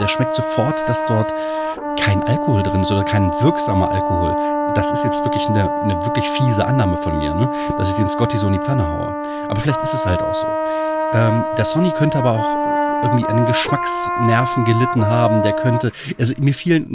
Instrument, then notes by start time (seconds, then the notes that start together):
trombone
0.00 D#4
1.77 D4
9.68 D#4
12.34 D4
13.21 D#4
13.67 F4
14.98 D#4